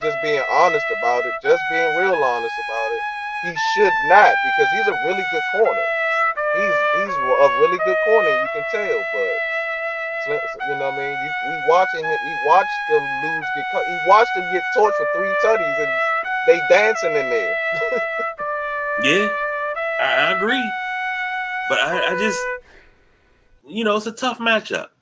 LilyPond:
\new Staff \with { instrumentName = "trumpet" } { \time 4/4 \tempo 4 = 85 e''2 fis''4 gis''4~ | gis''4 a''4 g''4 fis''4 | e''4 d''4 cis''4 dis''4 | e''2. fis''4~ |
fis''4 gis''2 fis''4~ | fis''4 d''4 e''4 fis''4 | e''2 d''2 | e''4 fis''2 b'4 | }